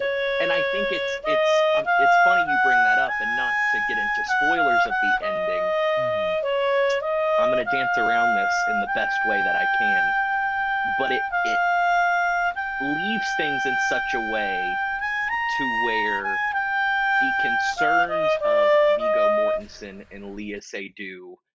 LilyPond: \new Staff \with { instrumentName = "clarinet" } { \time 4/4 \tempo 4 = 98 cis''2 dis''4 f''4 | fis''4 gis''2 fis''8 f''8 | fis''8 dis''2 cis''4 dis''8~ | dis''8 f''2 g''4.~ |
g''2~ g''8 f''4.~ | f''8 g''2.~ g''8~ | g''8 gis''8 ais''4. gis''8 g''4~ | g''4 f''8 dis''8 d''4 dis''4 | }